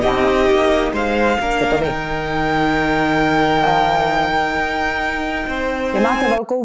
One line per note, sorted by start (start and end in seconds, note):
0.00 0.50 C4
0.00 1.36 D#4
0.00 0.92 G4
0.00 0.91 D#5
0.50 0.92 A#3
0.92 1.37 G#3
0.92 1.38 C5
0.92 1.83 F5
1.39 1.83 A#3
1.39 1.84 D4
1.39 5.48 A#4
1.83 4.54 D#3
1.83 6.38 D#4
1.83 5.92 G5
4.54 5.45 D#4
5.47 6.37 C4
5.47 6.38 C5
5.94 6.38 G#5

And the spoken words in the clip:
já. Jste to vy. Uh, vy máte velkou